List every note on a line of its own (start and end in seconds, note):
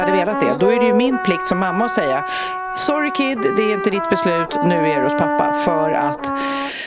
0.00 0.26 D4
0.30 0.58 C#4
0.58 1.10 B3
1.10 3.35 F#4
3.36 3.92 G4
3.93 4.49 E4
4.49 6.17 D4
6.18 6.72 C#4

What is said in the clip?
hade velat det, mm. då är det ju min plikt som mamma att säga Sorry Kid, det är inte ditt beslut, nu är du hos pappa. För att